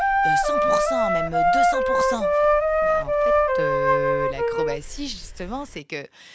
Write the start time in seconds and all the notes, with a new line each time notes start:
0.00 G5
0.43 D5
0.85 E5
1.32 F5
1.73 C5
2.19 D5
2.60 D#5
3.06 D5
3.47 C5
4.36 A#4